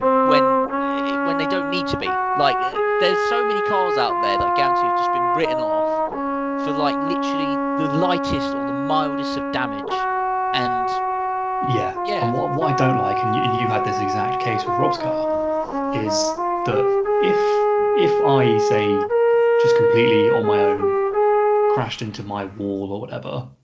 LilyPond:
\new Staff \with { instrumentName = "trombone" } { \time 4/4 \tempo 4 = 88 c'4 cis'2 fis'4 | gis'2 f'2 | dis'4 cis'2.~ | cis'2~ cis'8 fis'4.~ |
fis'4. f'4 fis'4.~ | fis'4. f'8 dis'4 cis'8 dis'8 | f'8 g'8 gis'2. | ais'2 gis'8 g'8 gis'4 | }